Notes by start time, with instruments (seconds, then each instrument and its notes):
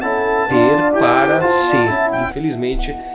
0.00 tuba C#4, trombone E4, horn A4, trumpet A5
0.49 tuba D4, trombone F4, horn D5
0.93 tuba E4, trombone G4, trumpet G5
1.20 horn C5
1.41 trombone F4, tuba F4, trumpet A5
1.66 horn D5
1.86 tuba C#4, trombone E4, horn E5
2.12 trumpet G5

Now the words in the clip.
Ter para ser. Infelizmente,